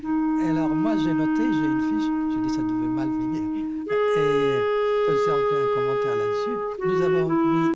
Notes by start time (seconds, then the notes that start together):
0.00 D#4
3.86 G#4
6.77 F#4
7.26 E4